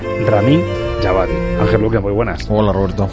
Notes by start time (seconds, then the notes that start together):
0.00 A3 F4 C5
0.61 A#3 D5
0.96 A#4
1.26 F3 C5
1.55 A4